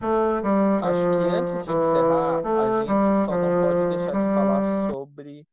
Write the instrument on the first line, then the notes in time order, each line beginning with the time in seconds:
bassoon
0.01 A3
0.42 G3
0.82 F3
1.66 E3
2.42 A3
2.87 G3
3.29 F3
4.11 G3